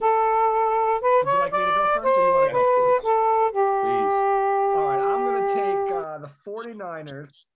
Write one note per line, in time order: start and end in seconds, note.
0.00 1.01 A4
1.01 1.23 B4
1.23 1.48 C#5
1.51 2.01 D5
2.02 2.50 C5
2.50 3.01 B4
3.03 3.51 A4
3.51 6.03 G4